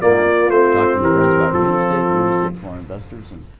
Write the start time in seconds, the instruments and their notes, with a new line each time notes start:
0.00 trombone A#3, tuba A#3, horn F4, trumpet D5
0.49 tuba A3, trombone C4, trumpet C5
1.00 tuba E3, horn G4, trumpet A#4
1.53 tuba F3, horn F4, trumpet A4